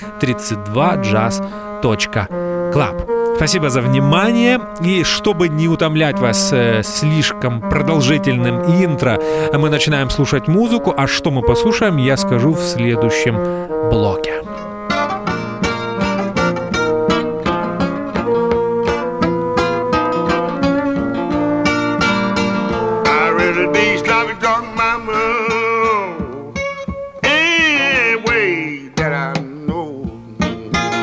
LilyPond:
\new Staff \with { instrumentName = "bassoon" } { \time 4/4 \tempo 4 = 79 gis4 g4 gis4 f4 | ais8 gis8 g4 gis2 | g4 gis4 g4 f4 | dis4 gis4 cis4 ais8 gis8 |
g8 f8 dis8 f8 dis4 gis4~ | gis4 g8 f8 dis4 gis4 | ais4 b2 cis'4 | d'4 g4 a4 d4 | }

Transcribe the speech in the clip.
32jazz.club. Спасибо за внимание. И чтобы не утомлять вас э, слишком продолжительным интро, мы начинаем слушать музыку. А что мы послушаем, я скажу в следующем блоке. really